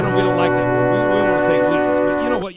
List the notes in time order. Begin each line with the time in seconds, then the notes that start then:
0.00 B2 D4 F#4 B4
1.22 B3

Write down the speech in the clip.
know we don't like that word. We, we want to say weakness. But you know what